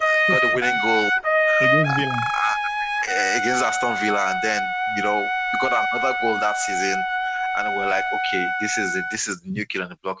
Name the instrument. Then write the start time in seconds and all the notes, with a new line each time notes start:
trumpet
0.00 D#5
0.61 F#5
1.23 D#5
1.84 G#5
3.06 F#5